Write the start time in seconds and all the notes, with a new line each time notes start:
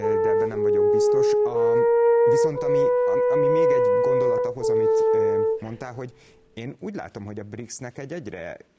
0.00 A4
0.51 G#4
1.51 A#4
2.53 B4
4.59 A4